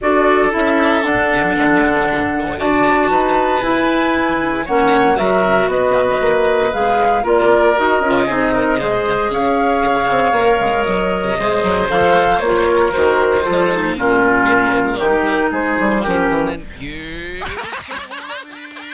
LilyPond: <<
  \new Staff \with { instrumentName = "flute" } { \time 4/4 \tempo 4 = 116 d''4 e''4 fis''2~ | fis''4 a''2 gis''4~ | gis''4 fis''4 e''4 dis''4~ | dis''4 f''4 d''4 dis''4~ |
dis''2 f''2~ | f''4 dis''2 f''4 | cis''4 c''2 ais'4~ | ais'2 c''4 ais'4 | }
  \new Staff \with { instrumentName = "oboe" } { \time 4/4 a'1~ | a'4 d''4 b'2~ | b'4 cis''4 ais'4 b'4~ | b'2 ais'2 |
gis'8 ais'8 c''4 cis''2~ | cis''2 c''2~ | c''8 ais'4. a'4 f'4~ | f'4 g'4 gis'4 g'4 | }
  \new Staff \with { instrumentName = "clarinet" } { \time 4/4 fis'4 e'4 d'2~ | d'4 fis'2 e'4~ | e'4 cis'4 fis'2~ | fis'4 gis'4 f'4 fis'8 f'8 |
dis'4 gis'2. | ais'2 gis'4 a'4 | f'4 fis'4 f'8 dis'8 cis'4~ | cis'4 dis'2 cis'4 | }
  \new Staff \with { instrumentName = "bassoon" } { \time 4/4 d'4 cis'4 d'4 d4~ | d4 d'4 dis'4 e'4~ | e'4 ais4 fis4 b4 | ais4 gis4 ais4 dis'8 cis'8 |
c'4 gis4 cis'4. c'8 | ais8 gis8 fis4 gis8 fis8 f4 | ais4 dis4 f4 ais,4~ | ais,4 dis4 gis8 g8 f8 e8 | }
>>